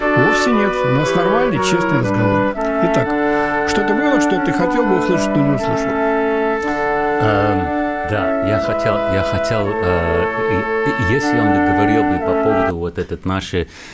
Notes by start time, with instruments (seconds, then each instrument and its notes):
0.00 bassoon D4, clarinet F#4, oboe A4, flute D5
0.50 bassoon B3, oboe B4
0.99 bassoon E3, clarinet G4, flute C#5
1.53 bassoon F#3, clarinet F#4, oboe A#4
1.78 clarinet E4
2.02 bassoon G3, clarinet D4, flute B4, oboe B4
2.54 bassoon A3, clarinet C#4, oboe A4, flute E5
3.04 bassoon D3, clarinet D4, flute F#5
4.08 bassoon D4
4.34 bassoon C#4
4.58 bassoon B3, oboe B4
4.83 bassoon A3
5.07 bassoon G3, flute E5
5.58 bassoon A3, clarinet C#4, oboe A4
6.60 bassoon D3, clarinet D4, flute F#5
7.63 bassoon D4
8.12 bassoon C#4, clarinet E4, flute E5
8.62 bassoon G#3, oboe B4
9.63 bassoon A3, oboe A4, flute C#5
11.18 clarinet D4, bassoon D4, flute F#5
12.19 bassoon A3, clarinet C#4, flute E5
12.47 oboe G4